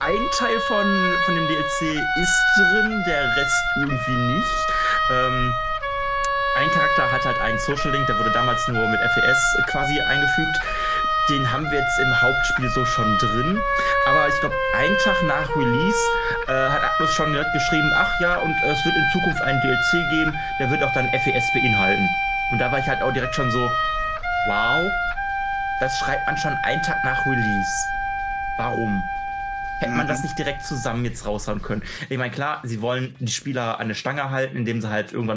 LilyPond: \new Staff \with { instrumentName = "oboe" } { \time 4/4 \tempo 4 = 62 cis''2 fis''4 f''4 | dis''2 cis''2 | dis''4 f''4 fis''4 dis''4 | f''4 dis''4 cis''4 c''4 |
ais'4 dis''4 f''4 g''4 | f''4 g''2. | dis''4 f''4 g''2~ | g''1 | }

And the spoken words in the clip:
Ein Teil von, von dem DLC ist drin, der Rest irgendwie nicht. Ähm, ein Charakter hat halt einen Social Link, der wurde damals nur mit FES quasi eingefügt. Den haben wir jetzt im Hauptspiel so schon drin. Aber ich glaube, einen Tag nach Release äh, hat Atlus schon geschrieben, ach ja, und es wird in Zukunft einen DLC geben, der wird auch dann FES beinhalten. Und da war ich halt auch direkt schon so, wow, das schreibt man schon einen Tag nach Release. Warum? Hätte man das mhm. nicht direkt zusammen jetzt raushauen können? Ich meine, klar, sie wollen die Spieler an der Stange halten, indem sie halt irgendwann